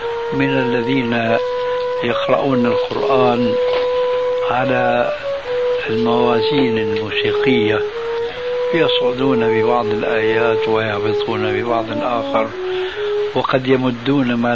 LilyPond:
\new Staff \with { instrumentName = "horn" } { \time 4/4 \tempo 4 = 144 ais'2. b'4~ | b'4 cis''4 b'4 gis'4 | b'2. cis''4 | d''8 cis''8 b'4 a'2~ |
a'4 gis'2 ais'4 | b'2 a'4. gis'8 | a'2 gis'4 fis'4 | e'8 d'8 cis'4 fis'4 gis'4 | }